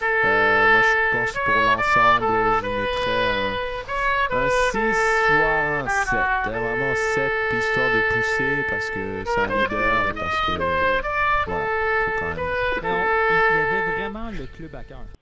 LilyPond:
\new Staff \with { instrumentName = "oboe" } { \time 4/4 \tempo 4 = 136 a'2. cis''4 | d''4 a'4 b'2~ | b'8. cis''4 b'4 a'4~ a'16~ | a'4~ a'16 g'8 fis'4 a'4~ a'16~ |
a'1~ | a'4 ais'8 c''8 d''4 dis''4 | c''4 d''4 a'2 | b'4 a'2. | }